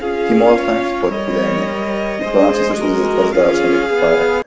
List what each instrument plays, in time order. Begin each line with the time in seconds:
0.00 cello C#4, viola F4, violin G#4 F5
0.55 violin C#5
1.08 cello G3, viola A#4, violin D#5
2.20 cello G#3, viola G#4, violin C5
2.78 viola F#4, violin A#4
3.31 cello C#4, viola F4, violin G#4 F5
3.85 cello B3, viola G#4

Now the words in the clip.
ти може да останеш, твоето поведение не. И по този начин всъщност да затвърждаваш нали, каква е